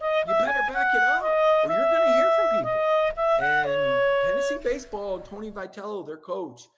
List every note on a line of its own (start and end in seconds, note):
0.00 0.24 D#5
0.26 0.45 E5
0.45 0.70 G#5
0.73 1.21 F#5
1.21 1.67 D#5
1.67 2.63 E5
2.63 3.11 D#5
3.16 3.40 E5
3.40 3.64 F#5
3.64 4.61 C#5